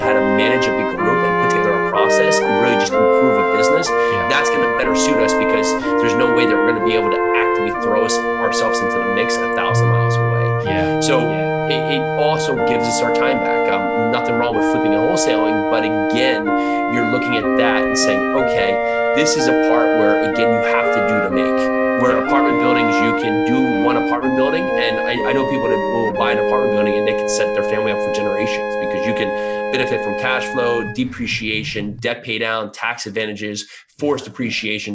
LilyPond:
<<
  \new Staff \with { instrumentName = "trumpet" } { \time 4/4 \tempo 4 = 62 c''4 d''4 dis''8 g''8 f''4 | d''4 c''4 ais'4 c''4 | d''2. g''4~ | g''4 f''2 g''4~ |
g''4 f''4 dis''4 f''4 | g''4 f''4 dis''4 f''4 | g''4 gis''4 ais''4 gis''4~ | gis''1 | }
  \new Staff \with { instrumentName = "horn" } { \time 4/4 g'4 gis'4 ais'4 c''4 | ais'4 a'4 ais'4 a'4 | ais'1~ | ais'1~ |
ais'2 c''8 dis''8. d''8. | dis''4 d''4 c''4 ais'4~ | ais'4 c''4 cis''4 c''4~ | c''1 | }
  \new Staff \with { instrumentName = "trombone" } { \time 4/4 dis'4 f'4 dis'8 d'8 c'4 | f'4 dis'4 f'2~ | f'2. dis'4~ | dis'4 d'2 dis'4~ |
dis'4 f'4 g'4 ais'4~ | ais'4. gis'8 g'4 f'4 | dis'1~ | dis'1 | }
  \new Staff \with { instrumentName = "tuba" } { \time 4/4 c'4 f4 g4 a4 | ais4 c'4 d'8 dis'8 f'4 | ais2 ais,4 dis4~ | dis4 ais2 dis'4~ |
dis'4 d'4 c'4 ais4 | dis'4 ais4 c'4 d'4 | dis'8 d'8 c'8 ais8 gis8 g8 gis4~ | gis1 | }
>>